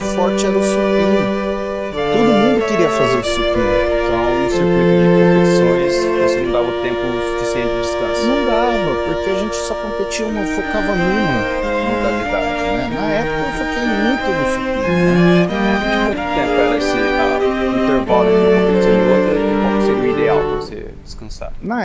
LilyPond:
<<
  \new Staff \with { instrumentName = "violin" } { \time 4/4 \tempo 4 = 93 d''2. f''4 | e''4 d''2 c''4~ | c''2 d''2~ | d''1 |
g''2 f''2 | g''2. gis''4 | g''4 f''4 g''4 dis''4 | d''4 c''4 ais'4 a'4 | }
  \new Staff \with { instrumentName = "violin" } { \time 4/4 b'2. d''4 | cis''4 d''8 b'8 ais'4 a'4~ | a'4 c''4 ais'2~ | ais'1~ |
ais'4 c''2 ais'4~ | ais'2 c''4. d''8 | dis''4 ais'8 gis'8 g'2 | a'2~ a'8 g'4 fis'8 | }
  \new Staff \with { instrumentName = "viola" } { \time 4/4 g'2. a'4~ | a'8 g'8 f'2.~ | f'1~ | f'1 |
dis'2. d'4 | dis'2. f'4 | ais8 c'8 d'2 c'4 | a4 d'2. | }
  \new Staff \with { instrumentName = "cello" } { \time 4/4 g2. d4 | a4 ais2 f4~ | f4 a4 ais2~ | ais1 |
dis'8 d'8 c'8 ais8 gis4 ais4 | dis4 dis'8 d'8 c'4 f4 | g8 gis8 ais4 b4 c'4 | fis2 g4 d4 | }
>>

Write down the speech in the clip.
forte era o supino. Todo mundo queria fazer o supino. Então, no circuito de competições, você não dava o tempo suficiente de descanso? Não dava, porque a gente só competia uma, focava numa modalidade, né? Na época eu foquei muito no supino, né? De quanto tempo era esse uh, intervalo entre uma competição e outra e qual seria o ideal para você descansar? Na